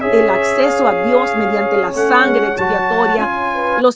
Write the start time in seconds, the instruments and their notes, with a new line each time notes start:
0.00 tuba C#4, trombone G#4, horn C#5, trumpet E5
0.62 trumpet F5
1.93 tuba A3, trombone C#4, trumpet F#5
2.23 tuba G#3
2.57 tuba F#3, trombone F#4, trumpet A5
3.17 tuba C#4, trombone F4, trumpet G#5
3.54 horn B4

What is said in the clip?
el acceso a Dios mediante la sangre expiatoria. Los